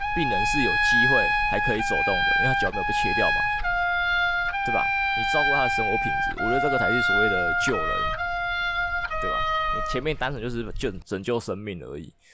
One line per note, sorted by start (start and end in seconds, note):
0.00 1.78 G#5
1.78 2.69 G5
2.72 3.63 G#5
3.63 4.52 F5
4.52 6.34 G5
6.37 7.71 F5
7.71 8.17 D#5
8.17 9.08 F5
9.10 10.00 D#5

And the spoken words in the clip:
病人是有机会还可以走动的，因为他脚没有被切掉嘛，对吧？你照顾他的生活品质，我觉得这个才是所谓的救人，对吧？你前面单纯就是救拯救生命而已，